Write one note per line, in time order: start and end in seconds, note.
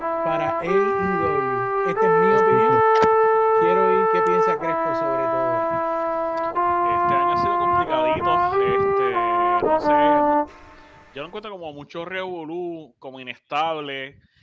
0.00 0.65 E4
0.66 1.96 G4
1.96 4.57 A4
4.60 6.55 E4
6.55 7.85 F4
7.86 8.18 D#4
8.19 8.52 F4
8.52 9.13 G4
9.13 9.62 F4
9.64 9.80 D#4
9.82 10.47 D4